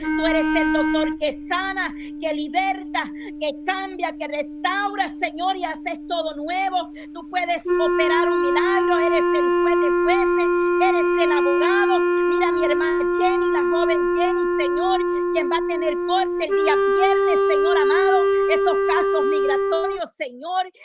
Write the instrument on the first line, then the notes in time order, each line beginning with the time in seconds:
clarinet
0.00 D#4
1.13 D4
7.65 F4
16.48 G4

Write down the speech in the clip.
Tú eres el doctor que sana, que liberta, que cambia, que restaura, Señor, y haces todo nuevo. Tú puedes operar un milagro. Eres el juez de jueces, eres el abogado. Mira, mi hermana Jenny, la joven Jenny, Señor, quien va a tener corte el día viernes, Señor amado. Esos casos, mi migratorio, Señor.